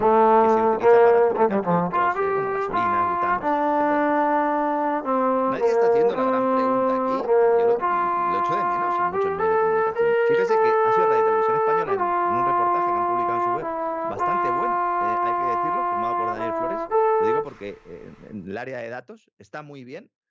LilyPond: \new Staff \with { instrumentName = "trombone" } { \time 4/4 \tempo 4 = 110 a4. ais4 a16 g16 f8 f'8 | g'4 f'4~ f'16 d'4.~ d'16~ | d'4~ d'16 c'4 ais4 c'8.~ | c'4~ c'16 ais4 f'4.~ f'16~ |
f'8. g'8 a'4 ais'4 a'8.~ | a'4.~ a'16 g'16 f'2~ | f'4 e'4 f'2~ | f'2 e'4 a'4 | }